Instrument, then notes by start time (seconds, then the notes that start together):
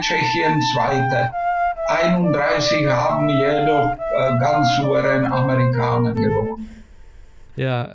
flute
0.00 A5
0.87 G5
1.31 F5
1.75 E5
2.22 D5
3.09 E5
3.51 F5
3.98 E5
4.39 F5
4.82 D5
5.30 C5
5.72 A#4
6.14 A4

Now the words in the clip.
Tschechien Zweite. 31 haben jedoch äh, ganz souverän Amerikaner gewonnen. Ja,